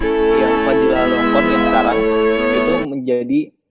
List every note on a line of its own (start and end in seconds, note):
0.00 0.95 A3
0.00 0.94 C#4
0.00 2.85 E4
0.00 0.94 A4
0.94 1.91 G#3
0.94 1.90 B3
0.94 1.89 E5
1.89 2.36 A3
1.89 2.85 A3
1.89 2.85 C#5
2.36 2.84 B3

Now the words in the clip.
yang Fajila Longkon yang sekarang itu menjadi